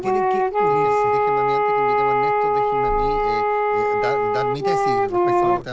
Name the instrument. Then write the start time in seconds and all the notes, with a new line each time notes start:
saxophone
0.00 F#4
0.50 G#4
4.59 G4
5.08 F4